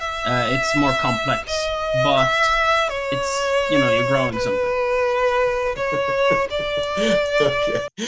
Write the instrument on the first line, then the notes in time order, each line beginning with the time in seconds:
violin
0.00 E5
1.47 D#5
2.17 E5
2.89 C#5
4.32 B4
5.76 C#5
6.50 D5